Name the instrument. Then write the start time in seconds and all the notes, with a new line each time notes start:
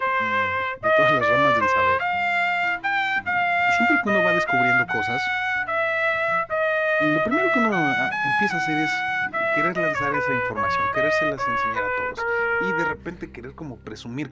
trumpet
0.00 C5
0.82 D#5
1.20 D5
1.60 C5
1.99 F5
2.82 G5
3.25 F5
4.05 D#5
4.46 F5
4.88 F#5
5.66 E5
6.49 D#5
7.30 E5
7.71 F#5
8.11 G#5
8.49 F#5
9.32 E5
9.75 D#5
9.94 C#5
10.12 B4
10.55 C#5
10.93 D#5
11.37 C#5
11.74 B4
12.17 A#4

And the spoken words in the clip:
eh, de todas las ramas del saber, eh, siempre que uno va descubriendo cosas, lo primero que uno ah, empieza a hacer es querer lanzar esa información, querérselas enseñar a todos y de repente querer como presumir